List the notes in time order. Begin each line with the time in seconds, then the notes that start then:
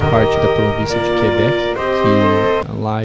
0.00 D#3 G4 A#4 D#5
0.87 A#3 F4 D5
1.75 C4 G4 C5 D#5
2.21 A4